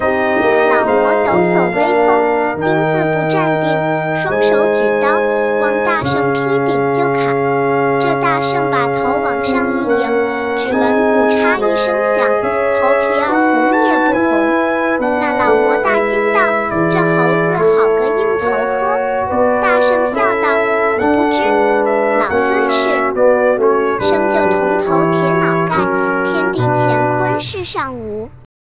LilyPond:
<<
  \new Staff \with { instrumentName = "trumpet" } { \time 4/4 \tempo 4 = 70 dis''4 f''2 g''4~ | g''4 gis''2 f''4~ | f''2.~ f''8 fis''8~ | fis''8 gis''4 dis''4 e''4 fis''8 |
a''8 gis''4 fis''4 e''4 d''8~ | d''8 cis''2 d''4 e''8~ | e''8 fis''4 e''8 fis''8 e''8 d''8 cis''8 | b'4 cis''4 ais'4 b'4 | }
  \new Staff \with { instrumentName = "horn" } { \time 4/4 g'4 c''8 gis'8 ais'2~ | ais'4 c''2 gis'4~ | gis'2.~ gis'8 ais'8~ | ais'8 gis'4 c''4 cis''4 b'8~ |
b'2.~ b'8 gis'8~ | gis'8 a'4 cis''4 b'4 a'8~ | a'4 b'4 fis'2 | g'2 fis'2 | }
  \new Staff \with { instrumentName = "trombone" } { \time 4/4 dis'2 d'4 dis'4~ | dis'2. cis'4~ | cis'1~ | cis'8 dis'4 gis'2 fis'8~ |
fis'8 e'4 d'4 e'4.~ | e'4. fis'2 e'8~ | e'8 d'4. cis'4 b8 cis'8 | d'4 e'4 cis'4 d'4 | }
  \new Staff \with { instrumentName = "tuba" } { \time 4/4 c'8 ais8 gis8 f8 ais4 dis4~ | dis4 gis2 cis4~ | cis2~ cis8 cis'8 c'8 ais8~ | ais8 c'4 gis4 cis'4 dis'8~ |
dis'8 e'4 b8 a8 gis4 e8~ | e8 a4 ais4 b4 cis'8~ | cis'8 d'8 gis4 ais4 b8 a8 | g8 fis8 e4 fis4 b,4 | }
>>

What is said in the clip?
那老魔抖擞威风，丁字不站定，双手举刀往大圣劈顶就砍。这大圣把头往上一迎，只闻“骨嚓”一声响，头皮儿红也不红。那老魔大惊道：“这猴子好个硬头呵！”大圣笑道：“你不知，老孙是生就铜头铁脑盖，天地乾坤世上无。”